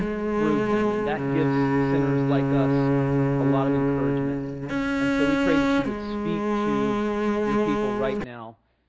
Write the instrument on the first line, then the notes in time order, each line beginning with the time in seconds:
cello
0.00 G#3
1.16 C#3
4.70 C#4
5.84 G#3